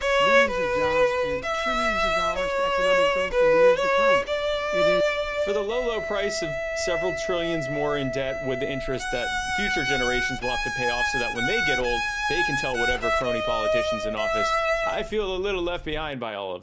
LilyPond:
\new Staff \with { instrumentName = "violin" } { \time 4/4 \tempo 4 = 127 cis''4 b'2 e''4~ | e''4 cis''2 b'4 | cis''4 d''2. | e''1~ |
e''2. fis''4~ | fis''2 gis''2 | fis''4 gis''2 fis''8 e''8 | dis''2 e''2 | }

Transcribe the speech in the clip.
millions of jobs and trillions of dollars to economic growth in the years to come. It is For the low, low price of several trillions more in debt with the interest that future generations will have to pay off so that when they get old, they can tell whatever crony politicians in office, I feel a little left behind by all of